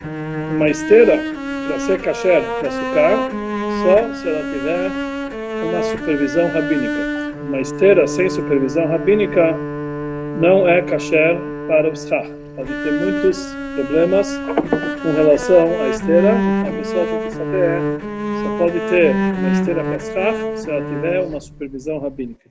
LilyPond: \new Staff \with { instrumentName = "cello" } { \time 4/4 \tempo 4 = 90 dis4 dis'4 cis'4 ais4 | c'4 gis4 cis'2 | a4 d'2 d4~ | d1~ |
d2. d'4 | cis'2 d'8 cis'8 b8 a8 | g4 a4 d4 gis4 | a8 g8 fis8 d8 a4 d4 | }